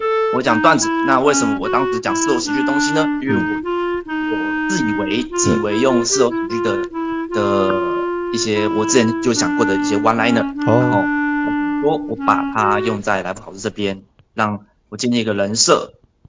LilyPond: \new Staff \with { instrumentName = "clarinet" } { \time 4/4 \tempo 4 = 148 a'4 dis'4 e'4 cis'4 | fis'4 e'4 d'2 | dis'4 f'4 dis'2~ | dis'4 f'4 e'8 f'8 g'8 e'8 |
f'4 e'4 f'2~ | f'4 e'2 d'4~ | d'4 cis'4 d'2~ | d'2 cis'4 fis'4 | }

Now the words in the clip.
我讲段子。那为什么我当时讲四楼喜剧的东西呢？因为我我自以为自以为用四楼喜剧的 的一些我之前就想过的一些 one liner，然后我说我把它用在来福好事这边，让我建立一个人设，